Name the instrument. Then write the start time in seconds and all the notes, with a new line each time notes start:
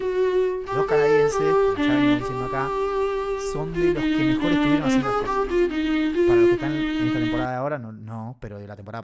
viola
0.00 F#4
0.66 G4
0.88 A4
1.31 G4
1.76 D4
2.20 G4
3.74 F4
3.95 D#4
4.39 D4
4.81 C4
5.02 G#4
5.26 G4
5.50 F4
5.69 D#4
6.14 F4
6.58 D#4